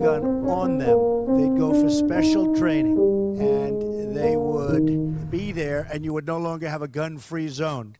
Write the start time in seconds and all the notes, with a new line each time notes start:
0.00 A#3
0.21 C4
0.43 C#4
0.62 C4
0.84 A#3
1.26 C4
1.68 D4
2.14 D#4
2.96 G3
3.38 G#3
4.21 A#3
4.68 D#3